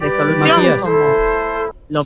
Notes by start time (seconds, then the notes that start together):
0.00 G3 G4 B4 D5
0.83 A3 E4 A4 C5